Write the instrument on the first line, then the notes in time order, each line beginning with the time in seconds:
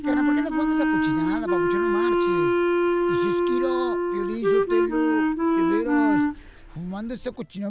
clarinet
0.00 D4
0.47 D#4
1.44 F4
4.41 G4
4.66 F4
4.88 D#4
5.35 E4
5.84 D4